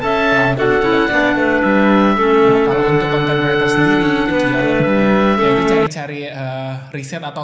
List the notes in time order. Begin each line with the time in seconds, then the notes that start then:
0.00 C#4 A4 E5 A5
0.56 D4 F#4 A4 F#5
0.81 C#4 E4
1.08 B3 D4 D5
1.35 A3 B4
1.62 G3 E5
2.16 A3 C#4 A4
2.69 D3 D4 F#5
3.77 D4
4.01 C#4
4.30 B3 B4
4.60 A3
4.82 G3 E5
5.36 A3 C#4 A4